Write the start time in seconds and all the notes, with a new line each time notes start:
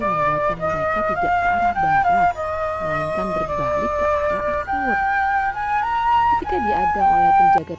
0.00 D5
0.58 D#5
1.15 F5
1.74 G5
2.04 F5
2.34 D#5
3.47 D5
4.66 G5
5.54 G#5
5.82 A#5
6.44 G#5
7.00 G5